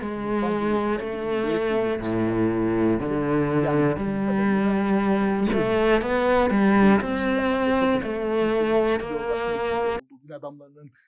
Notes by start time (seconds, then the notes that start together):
0.00 G#3
1.00 A3
2.00 A2
3.00 D3
3.96 G3
5.52 A3
6.01 B3
6.50 G3
7.00 C4
8.03 A3
9.00 A#3